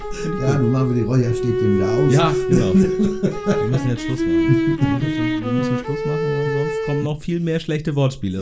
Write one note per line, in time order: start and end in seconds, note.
0.00 1.23 G#4
1.23 3.31 F#4
3.31 3.73 G#4
3.74 3.95 C#4
3.96 4.17 D#4
4.17 4.78 E4
4.78 4.99 C#4
5.00 5.41 D#4
5.41 5.83 B3
5.84 7.06 A4